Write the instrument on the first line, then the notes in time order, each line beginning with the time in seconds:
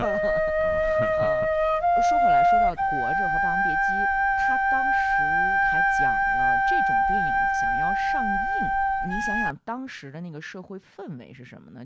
flute
0.00 D#5
1.80 F5
2.76 G5
9.08 G#5